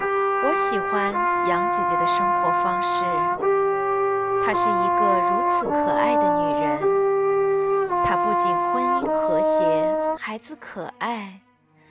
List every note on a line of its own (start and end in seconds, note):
0.00 1.12 G4
1.13 3.39 F4
3.41 4.52 G4
4.52 5.66 F4
5.68 6.80 D4
6.80 7.89 G4
7.89 9.02 F4
9.05 10.17 D#4